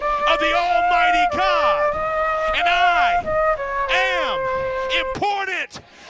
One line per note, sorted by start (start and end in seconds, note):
0.00 0.63 D5
0.68 1.29 F5
1.29 1.91 D5
1.91 2.56 D#5
2.58 3.23 F5
3.23 3.55 D#5
3.57 3.87 C#5
3.87 5.16 C5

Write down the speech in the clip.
of the Almighty God. And I am important